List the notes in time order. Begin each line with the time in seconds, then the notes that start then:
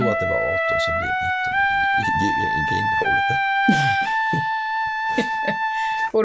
0.00 E5
1.02 F#5
1.53 G5
2.02 A5
3.04 G5
4.05 A5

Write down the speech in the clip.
mm. att det var 18 som blev 19 i, i, i grindhålet. Och